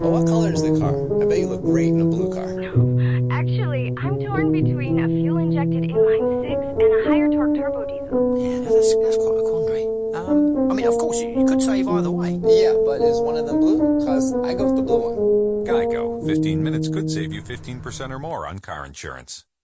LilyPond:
\new Staff \with { instrumentName = "tuba" } { \time 4/4 \tempo 4 = 111 e4 dis8 cis8 gis8 fis8 e4 | fis4 b,2~ b,8 cis8 | dis8 b,8 e2 a8 b8 | cis'8 a8 d'4 cis'4 b4 |
a2. d'8 c'8 | ais4 c'4 f4 a4 | ais4 dis'8 d'8 c'8 b8 c'8 ais8 | gis4 ais4 dis2 | }